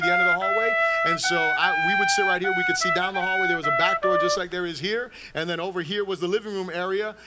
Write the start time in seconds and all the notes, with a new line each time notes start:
0.00 F5
0.40 E5
1.22 F#5
1.60 G5
2.42 F#5
2.80 E5
3.01 F#5
3.13 G5
3.21 F#5
3.63 E5
4.02 D5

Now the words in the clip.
the end of the hallway. And so I, we would sit right here. We could see down the hallway. There was a back door just like there is here. And then over here was the living room area.